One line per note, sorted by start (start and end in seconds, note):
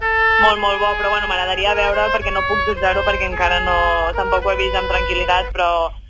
0.01 0.54 A4
0.54 1.64 G#4
1.66 1.92 A#4
1.92 2.19 C5
2.21 2.75 C#5
2.75 3.30 C5
3.31 4.13 G#4
4.13 4.41 A#4
4.41 5.51 B4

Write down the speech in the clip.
molt, molt bo, però bueno, m'agradaria veure perquè no puc jutjar-ho perquè encara no, tampoc ho he vist amb tranquil·litat, però